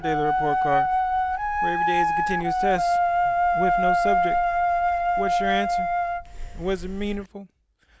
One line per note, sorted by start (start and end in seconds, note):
0.00 1.36 F#5
1.36 2.41 G#5
2.41 2.76 F#5
2.76 6.25 F5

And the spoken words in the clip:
daily report card, where every day is a continuous test with no subject. What's your answer? Was it meaningful?